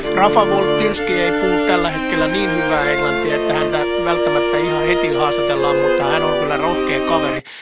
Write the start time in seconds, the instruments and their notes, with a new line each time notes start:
0.00 cello D3, viola A3, violin F4 D5
0.94 cello D4, viola D4, violin A4 F5
1.87 cello C4, viola D#4, violin C5 G5
2.34 cello A#3
2.79 cello A3, viola F4, violin F5
3.28 violin D#5
3.71 cello A#3, violin A#4 D5
4.63 violin D#5
5.13 violin D5
5.54 cello B3, violin G#4 C5
6.02 violin G4 D5
6.48 cello C4, viola D#4, violin D#5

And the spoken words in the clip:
Rafa Voltynski ei puhu tällä hetkellä niin hyvää englantia, että häntä välttämättä ihan heti haastatellaan, mutta hän on kyllä rohkea kaveri.